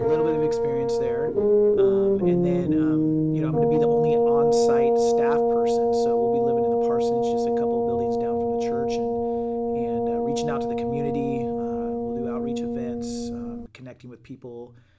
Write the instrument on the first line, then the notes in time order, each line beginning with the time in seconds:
tuba
0.00 A#3
1.35 G#3
1.75 G3
2.20 F3
2.64 D#3
3.53 A#3